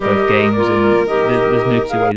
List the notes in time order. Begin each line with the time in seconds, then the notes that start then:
0.00 G3 G4 A#4 D#5
0.27 G#3
0.52 A#3 F4 D5
1.05 D#3 G4 D#5
1.88 G#4 F5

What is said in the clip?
both games, and there's no two ways